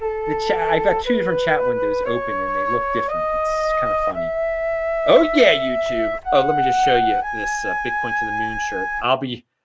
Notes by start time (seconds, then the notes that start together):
0.00 A4
1.04 B4
2.05 C#5
3.08 D#5
4.13 E5
6.23 F#5
7.21 G#5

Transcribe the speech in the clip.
the chat. I've got two different chat windows open and they look different. It's kind of funny. Oh yeah, YouTube. Oh, let me just show you this uh, Bitcoin to the Moon shirt. I'll be